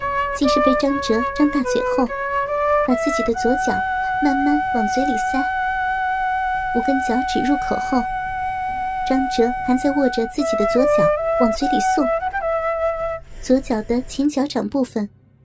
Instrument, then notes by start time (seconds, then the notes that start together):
flute
0.00 C#5
0.42 D5
0.84 C#5
1.63 B4
2.08 C#5
2.46 D5
2.88 E5
3.33 F#5
10.37 E5
10.77 D5
11.16 E5
11.59 F#5
11.99 E5
12.19 F#5
12.32 G5
12.40 E5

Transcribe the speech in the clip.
竟是被张哲张大嘴后，把自己的左脚慢慢往嘴里塞。五根脚趾入口后，张哲还在握着自己的左脚往嘴里送。左脚的前脚掌部分